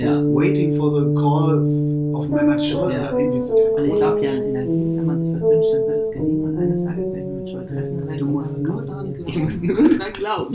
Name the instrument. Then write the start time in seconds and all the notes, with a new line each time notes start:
tuba
0.00 D3
2.31 D4
2.73 C#4
3.10 B3
3.49 A3
3.88 G#3
4.64 E3
5.40 A3
6.18 D#3
6.56 F3
6.95 F#3
7.69 C#3